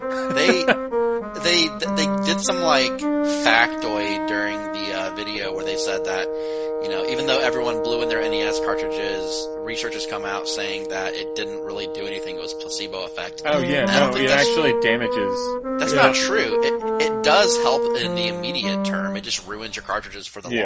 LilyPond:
\new Staff \with { instrumentName = "bassoon" } { \time 4/4 \tempo 4 = 100 c'4. ais8 gis4 g4 | c'4 d'4 dis'2~ | dis'4 dis2.~ | dis1~ |
dis1~ | dis2~ dis8 f8 g8 gis8 | ais4 b4 c'4. ais8 | a4 ais4 f4 g4 | }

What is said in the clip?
They they they did some like factoid during the uh, video where they said that you know even though everyone blew in their NES cartridges, research has come out saying that it didn't really do anything. It was placebo effect. Oh yeah, I no, it actually damages. That's Yeah. not true. It it does help in the immediate term. It just ruins your cartridges for the Yeah.